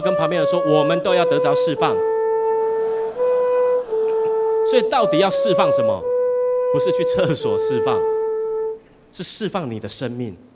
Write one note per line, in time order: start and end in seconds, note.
0.00 0.33 D5
0.33 1.04 C#5
1.05 1.76 B4
1.76 3.15 A4
3.15 3.86 B4
3.88 4.94 A4
4.96 5.28 D5
5.28 5.99 C#5
6.00 7.40 B4
7.40 8.81 A4